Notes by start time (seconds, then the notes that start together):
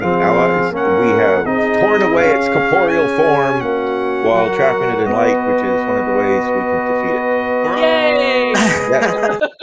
0.00 F3 C4 G#4 F5
0.69 A#3 C#4 A#4
0.75 F#5
1.44 C4 D#4 G#4 D#5
2.17 C#4 F5
2.88 G#5
3.60 A#3 F#4 F#5
4.31 F#3 F#4 A#4
5.05 B3 B4 D#5
8.69 G#3 G#4